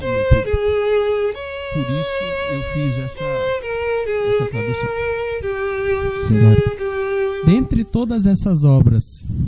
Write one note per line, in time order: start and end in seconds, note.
0.00 0.44 C5
0.44 1.34 G#4
1.34 3.15 C#5
3.16 3.61 C5
3.62 4.06 A#4
4.06 4.51 G#4
4.51 5.42 A#4
5.42 6.32 G4
6.32 6.77 G#4
6.78 7.68 G4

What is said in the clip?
o meu público. Por isso eu fiz essa, essa tradução. Sim. Certo. Dentre todas essas obras